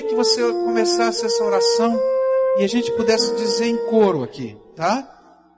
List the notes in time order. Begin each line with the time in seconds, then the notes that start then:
0.00 A4
0.38 F4
1.15 A#4
1.90 C5
2.68 A#4